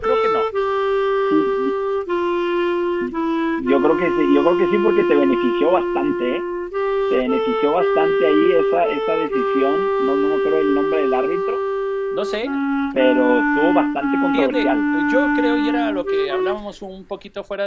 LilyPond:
\new Staff \with { instrumentName = "clarinet" } { \time 4/4 \tempo 4 = 116 a'4 g'2. | f'2 e'4 f'4~ | f'1~ | f'4 g'4 a'4 g'4~ |
g'4 a'4 g'2~ | g'1 | cis'4 d'2 cis'4 | d'2. g'8 fis'8 | }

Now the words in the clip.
creo que no. Sí, yo creo que sí, yo creo que sí porque te benefició bastante, ¿eh? Te benefició bastante ahí esa, esa decisión. No, no me acuerdo el nombre del árbitro. No sé. Pero estuvo bastante controversial. yo creo, y era lo que hablábamos un poquito fuera